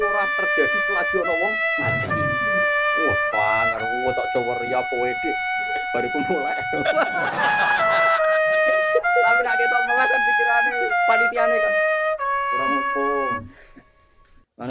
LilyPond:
\new Staff \with { instrumentName = "trumpet" } { \time 4/4 \tempo 4 = 143 d''2. e''4~ | e''4 d''2. | e''4 fis''2.~ | fis''1~ |
fis''4. gis''4 e''4 dis''8~ | dis''4. f''4 fis''4 gis''8~ | gis''4. fis''8 f''4 dis''4~ | dis''4 cis''2. | }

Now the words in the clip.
ora terjadi selagi ono wong ngaji. Wah, sangar, wah tak coba ria poede. Baru mulai. Tapi nak kita melas kan pikirannya panitiane kan. Kurang opo. Kan